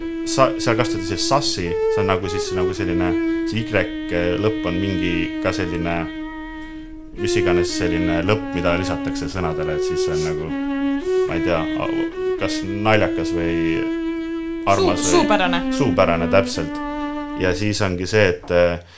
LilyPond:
\new Staff \with { instrumentName = "viola" } { \time 4/4 \tempo 4 = 109 e'2. a'4 | gis'8 fis'8 e'4. dis'4.~ | dis'1~ | dis'4 f'4 dis'4 cis'4~ |
cis'4 fis'2 cis'4 | fis'8 e'8 dis'8 e'8 fis'8 dis'8 e'4~ | e'2. d'4 | c'4 b4 d'2 | }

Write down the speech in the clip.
sa-, seal kasutati siis sassi, see on nagu siis nagu selline, see Y äh, lõpp on mingi ka selline mis iganes selline lõpp, mida lisatakse sõnadele, et siis see on nagu, ma ei tea, kas naljakas või armas Suu- suupärane. suupärane, täpselt. ja siis ongi see, et eh,